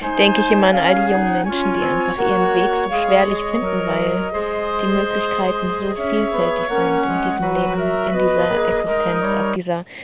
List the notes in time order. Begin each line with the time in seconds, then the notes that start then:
0.00 G#3 D#4 C5 G#5
0.72 C#3 C#4 G#4 F5
1.07 D#4 F#5
1.43 C#4 F4 C#5 G#5
1.79 C4
2.15 A#3 F#4 F#5
2.88 G#3 G#4 F5
3.26 D#5
3.60 F#3 A#4
4.32 G#3 G#4 C5
5.95 C#4 C#5 E5
6.31 B3
6.68 A#3 C#4 F#5
7.08 G#3
7.39 F#3 F#4 B4
7.76 A#4 E5
8.11 B3 B4 D#5
8.48 A#3 G#4
8.84 G#3 D#4 A#4
9.21 G3 C#5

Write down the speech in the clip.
denke ich immer an all die jungen Menschen, die einfach ihren Weg so schwerlich finden, weil die Möglichkeiten so vielfältig sind in diesem Leben, in dieser Existenz, auf dieser